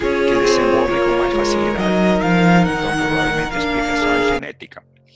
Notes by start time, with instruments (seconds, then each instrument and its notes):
0.00 cello C#4, viola F4, violin G#4 C#5
0.42 cello C4
0.89 cello A#3, violin A#4
1.32 cello G#3
1.77 cello F#3, viola D#4, violin D#5
2.21 cello F3, violin F5
2.64 cello D#3, violin F#5
3.51 cello A#3, viola D4, violin F5
3.98 violin G#4